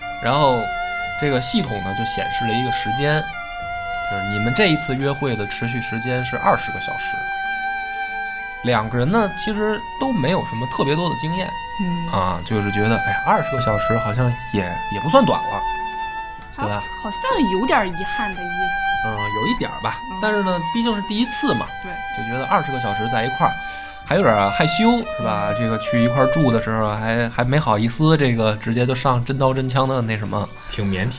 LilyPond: \new Staff \with { instrumentName = "violin" } { \time 4/4 \tempo 4 = 72 f''2 g''2 | f''2 g''2~ | g''2. gis''8 ais''8~ | ais''2. g''4 |
e''4 a''2. | ais''4. gis''8 g''4 b''8 ais''8~ | ais''4. gis''8 g''2~ | g''4 f''4 dis''4 d''4 | }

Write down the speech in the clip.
然后这个系统呢就显示了一个时间，就是你们这一次约会的持续时间是二十个小时。两个人呢其实都没有什么特别多的经验嗯，啊，就是觉得哎呀二十个小时好像也也不算短了。对吧他好像有点遗憾的意思。嗯，有一点儿吧嗯，但是呢，毕竟是第一次嘛，对，就觉得二十个小时在一块儿，还有点害羞，是吧？这个去一块住的时候还还没好意思，这个直接就上真刀真枪的那什么，挺腼腆。